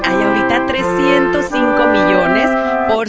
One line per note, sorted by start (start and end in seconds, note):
0.00 0.76 C3
0.00 0.75 E4
0.00 0.74 G4
0.00 1.49 C5
0.77 1.50 F3
0.77 1.48 F4
0.77 1.50 A4
1.48 2.22 B3
1.48 2.22 D4
1.48 2.96 G4
1.48 2.23 D5
2.22 2.96 C4
2.22 2.60 C4
2.22 2.96 E5
2.61 2.96 B3